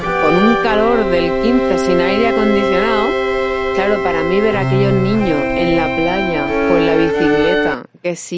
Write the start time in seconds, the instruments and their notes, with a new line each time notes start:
0.00 double bass B3, horn G4, viola D5, oboe G5
0.64 double bass C4, viola C5, oboe E5
4.53 double bass C3
5.18 double bass C4, horn E4, oboe G5
6.46 double bass C#4, viola A4
7.12 double bass D4, horn D4, oboe F#5